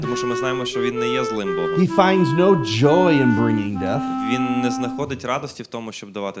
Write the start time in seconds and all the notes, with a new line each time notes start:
0.01 F#4
0.71 G4
0.92 A4
1.42 G4
1.86 E4
2.79 D4
3.70 C4